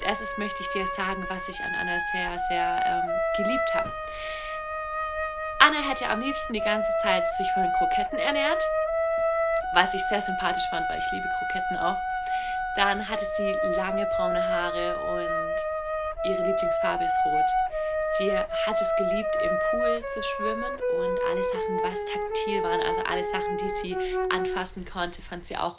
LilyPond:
\new Staff \with { instrumentName = "flute" } { \time 4/4 \tempo 4 = 78 cis''2 gis''4 fis''4 | e''4 dis''2.~ | dis''8 e''4 fis''4 dis''4 e''8~ | e''8 fis''2.~ fis''8~ |
fis''4 dis''4 e''4 dis''4~ | dis''4 e''4 fis''4 dis''4 | e''4 dis''4 cis''4 b'4 | a'8 gis'8 a'4 gis'4 fis'4 | }